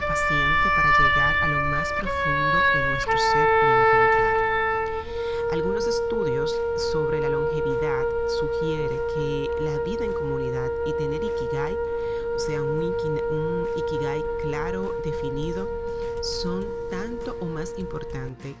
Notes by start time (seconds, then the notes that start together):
0.00 D5
2.05 C#5
3.06 A4
5.05 A#4